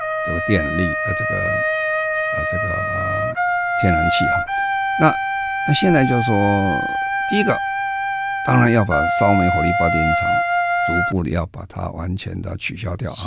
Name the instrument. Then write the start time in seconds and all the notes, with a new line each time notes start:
trumpet
0.00 D#5
3.35 F5
4.46 G5
8.90 F5